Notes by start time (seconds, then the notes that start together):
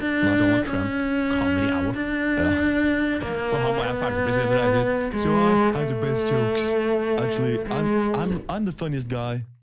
0.00 D4
0.66 C#4
1.94 D4
3.21 A#3
3.83 B3
5.13 G#3
5.74 A3
7.67 G#3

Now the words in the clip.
Nei. Donald Trump Comedy Hour. Ja. Og han bare er ferdig som president og reiser ut. So I have the best jokes. Actually, I'm, I'm, I'm the funniest guy.